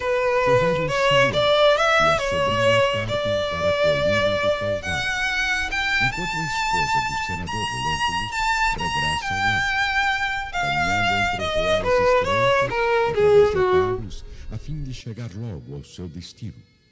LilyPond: \new Staff \with { instrumentName = "violin" } { \time 4/4 \tempo 4 = 137 b'2 cis''4 d''4 | e''4 cis''2 d''4~ | d''2. fis''4~ | fis''4 g''4 a''2~ |
a''4 ais''2 a''4 | ais''4 g''2. | f''2 dis''4 b'4 | cis''4 ais'4 gis'4 fis'4 | }